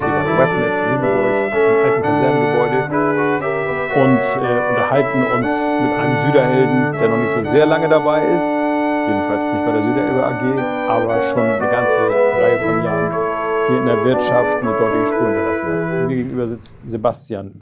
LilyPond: <<
  \new Staff \with { instrumentName = "trumpet" } { \time 4/4 \tempo 4 = 119 d''2 e''2 | fis''4.~ fis''16 b'4 e''4~ e''16~ | e''8. d''4 e''4 fis''4~ fis''16~ | fis''4.~ fis''16 e''4 fis''4~ fis''16~ |
fis''1~ | fis''4 g''4 fis''8 e''8 d''4 | e''4. d''8 cis''2 | d''4 cis''4 b'2 | }
  \new Staff \with { instrumentName = "horn" } { \time 4/4 a'2 b'4 a'4~ | a'4.~ a'16 gis'4 ais'8 b'8 cis''16~ | cis''8. b'4 a'2~ a'16~ | a'1~ |
a'1~ | a'4 b'4 cis''4 b'4~ | b'4 a'8 gis'8 a'4. gis'8 | fis'8 gis'8 a'2 gis'8 g'8 | }
  \new Staff \with { instrumentName = "trombone" } { \time 4/4 fis'8 e'8 d'2 cis'4 | d'4.~ d'16 e'8 fis'8 g'4 fis'16~ | fis'4.~ fis'16 e'4 d'4~ d'16~ | d'4.~ d'16 cis'4 d'4~ d'16~ |
d'1~ | d'2 cis'4 fis'4 | b4 e'2. | d'4 e'2. | }
  \new Staff \with { instrumentName = "tuba" } { \time 4/4 d8 e8 fis4 g4 a4 | d4.~ d16 d'4 cis'8 b8 ais16~ | ais8. b4 cis'4 d'4 d16~ | d4.~ d16 a4 d'4~ d'16~ |
d'1 | cis'4 b4 ais4 b8 a8 | gis8 fis8 e4 a2 | b4 cis'8 d'8 e'4 e4 | }
>>